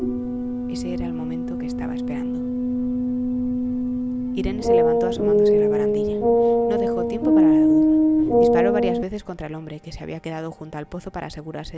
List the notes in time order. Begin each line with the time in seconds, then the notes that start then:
0.00 B3
4.64 A#3
5.18 G#3
6.21 A#3
7.21 D#4
8.29 A#3